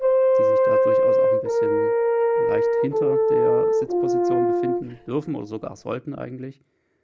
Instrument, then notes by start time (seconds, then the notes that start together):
horn
0.00 C5
1.45 A#4
2.91 A4
3.88 F4